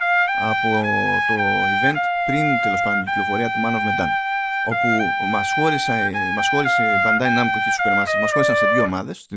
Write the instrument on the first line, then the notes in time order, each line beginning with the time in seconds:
trumpet
0.00 F5
0.27 G5
0.83 G#5
1.37 G5
1.94 F5
3.06 G5
4.71 F5
4.99 G5
6.12 G#5
6.38 G5
6.64 F5
7.23 G5
7.78 F5
8.06 D#5
8.32 D5